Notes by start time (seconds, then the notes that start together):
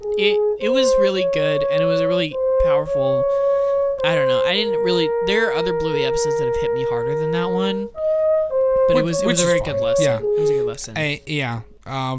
0.00 G#4
0.59 C5
1.13 C#5
2.31 C5
2.84 C#5
3.97 C5
4.54 A#4
7.94 D#5
8.50 C5
9.10 C#5
9.36 C5
9.65 C#5
10.19 G#4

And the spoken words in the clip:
it it was really good and it was a really powerful I don't know. I didn't really there are other Bluey episodes that have hit me harder than that one. But Which- it was it was a very fine. good lesson. Yeah. It was a good lesson. I, yeah. Uh,